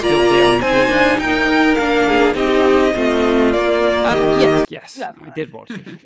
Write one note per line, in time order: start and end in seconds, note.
0.00 0.58 A#3
0.00 0.60 F4
0.00 0.60 D5
0.00 0.61 A#5
0.60 0.88 C4
0.60 1.79 D#4
0.60 1.18 C5
0.60 1.19 G#5
0.88 1.18 D4
1.18 1.76 D#4
1.18 2.08 A#4
1.18 1.75 G5
1.75 2.34 A#3
1.75 2.34 D4
1.75 2.33 F5
2.08 2.35 G#4
2.34 2.92 C4
2.34 2.92 D#4
2.34 2.93 G4
2.34 3.52 D#5
2.94 3.54 A3
2.94 3.53 C4
2.94 4.11 F4
3.52 4.65 A#3
3.52 4.10 A#3
3.52 4.09 D5
4.09 4.65 D#3
4.09 4.65 G4
4.09 4.65 D#5